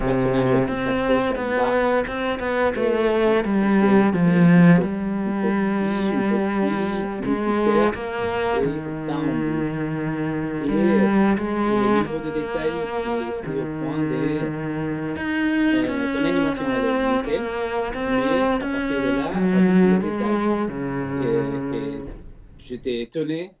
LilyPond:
\new Staff \with { instrumentName = "cello" } { \time 4/4 \tempo 4 = 87 c4 c'4 b4 c'8 b8 | a4 g4 f4 g4~ | g2~ g8 gis4 ais8~ | ais8 dis2. g8~ |
g8 gis4 ais2 dis8~ | dis2 dis'4 cis'4 | c'4 ais4 c'4 cis'4 | fis4 gis4 cis2 | }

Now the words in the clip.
personnage qui s'accroche à une barre, et moi je trouve que c'était juste une pose ici, une pose ici, une qui sert, Mhm. et comme ça on bouge. Et le niveau de détail, il était au point de euh, ton animation elle est nickel, mais à partir de là, rajoute les détails. Ah ouais. Et, et j'étais étonné